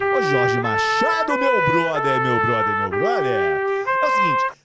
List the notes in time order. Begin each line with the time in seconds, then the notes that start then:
0.00 G4
0.63 A4
1.28 B4
1.94 A4
2.91 G4
3.85 C5